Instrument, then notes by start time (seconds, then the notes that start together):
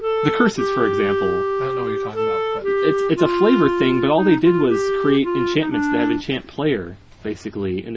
clarinet
0.00 A4
0.55 G4
2.12 A4
2.62 G4
3.14 F4
4.13 D#4
4.42 F4
4.67 G4
5.21 F4
5.58 D#4
5.70 D4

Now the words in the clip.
the curses, for example, I don't know what you're talking about, but it's it's a flavor thing, but all they did was create enchantments that have enchant player basically, and